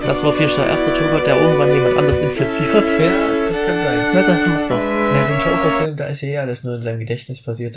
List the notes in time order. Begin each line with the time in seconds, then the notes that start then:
0.00 B3 D4 F#4 D5
0.61 E4
1.17 F#4 B4
2.35 C#4 E4 A4 E5
3.51 D4 F#5
4.69 G#3 B4 E5
5.26 A#3 C#4 C#5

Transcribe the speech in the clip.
das war vielleicht der erste Joker, der irgendwann jemand anders infiziert. Ja, das kann sein. Na, dann haben wir's doch. Na, den Joker-Film, da ist ja eh alles nur in seinem Gedächtnis passiert.